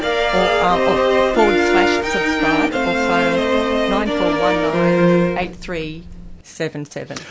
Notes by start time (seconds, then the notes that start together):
0.00 A#3 A#4 D5 F5
0.35 G#4
0.68 C4 G4 C5 D#5
1.33 D4 F4 A#4 F5
2.02 D#4 G5
2.37 D4
2.70 A3 C4 C5 F5
3.36 D#5
4.06 A#3 D4 A#4 D5
4.40 D#4
4.71 F3 F4 C5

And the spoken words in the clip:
or, uh, or forward slash subscribe, or phone 9419 8377.